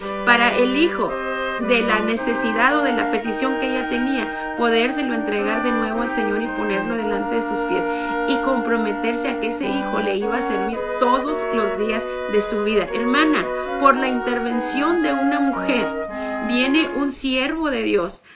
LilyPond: <<
  \new Staff \with { instrumentName = "flute" } { \time 4/4 \tempo 4 = 112 d''2 dis''4 d''4 | c''4 f''4 g''2~ | g''8 f''8 g''2.~ | g''4 f''2.~ |
f''2 g''4 fis''4 | dis''4 e''4 dis''2 | cis''4 dis''8 f''8 fis''2 | f''4 dis''2 cis''4 | }
  \new Staff \with { instrumentName = "oboe" } { \time 4/4 b'2 c''4 b'4 | g'4 ais'2.~ | ais'2 d''4 g'4 | c''4 ais'2.~ |
ais'2 b'4 cis''4 | b'4 cis''4 b'2 | cis''4 b'4 ais'4 gis'4~ | gis'4 ais'4 gis'2 | }
  \new Staff \with { instrumentName = "clarinet" } { \time 4/4 g'2.~ g'8 f'8 | dis'4 d'4 dis'2~ | dis'2 d'4 dis'4~ | dis'4 d'2.~ |
d'2. cis'4 | gis'4 fis'2 gis'4 | fis'2. dis'4 | cis'2 c'4 f'4 | }
  \new Staff \with { instrumentName = "bassoon" } { \time 4/4 g2 c'4 g4 | c4 ais4 dis2 | dis'4. d'8 c'8 b8 c'8 ais8 | gis8 f8 ais2.~ |
ais2 g4 ais4 | b4 ais4 b4 gis4 | ais4 b8 cis'8 dis'8 ais8 b8 gis8 | cis'4 fis8 dis8 gis4 cis4 | }
>>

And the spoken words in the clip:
para el hijo de la necesidad o de la petición que ella tenía, podérselo entregar de nuevo al Señor y ponerlo delante de sus pies y comprometerse a que ese hijo le iba a servir todos los días de su vida. Hermana, por la intervención de una mujer, viene un siervo de Dios